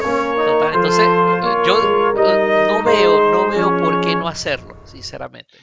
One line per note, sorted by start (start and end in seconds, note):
0.00 0.73 A#3
0.00 0.37 C#4
0.00 0.72 A#4
0.00 0.71 C#5
0.37 0.72 D#4
0.72 1.41 F3
0.72 2.14 F4
0.72 1.42 A4
0.72 1.43 C5
1.41 1.77 A#3
1.41 2.84 A#4
1.41 2.14 C#5
1.81 2.14 G#3
2.14 2.85 G3
2.14 3.54 D#4
2.14 2.85 D#5
2.84 3.54 G#3
2.84 4.26 G#4
2.84 3.56 C5
3.54 4.25 F3
3.54 4.24 C#4
3.54 4.27 C#5